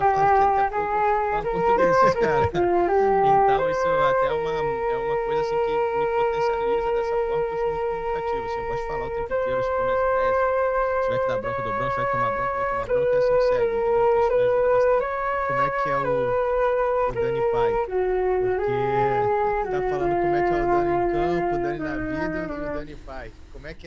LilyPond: \new Staff \with { instrumentName = "flute" } { \time 4/4 \tempo 4 = 84 g'4 gis'4 ais'8 c''8 ais'8 f'8 | g'4 c''4 ais'2~ | ais'1~ | ais'4 c''2. |
cis''2 b'4 ais'4 | b'4 cis''4. b'4. | ais'4 fis'4 gis'4. fis'8 | f'2~ f'8 dis'4 d'8 | }